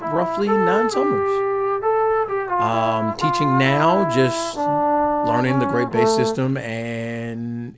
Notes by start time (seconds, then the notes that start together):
0.00 E4
0.47 A4
0.93 G4
1.82 A4
2.28 G4
2.49 F4
2.71 E4
3.20 F4
3.64 E4
4.55 D4
5.45 C#4
5.92 A3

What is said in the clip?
roughly nine summers. Um, teaching now, just learning the Great Bay system, and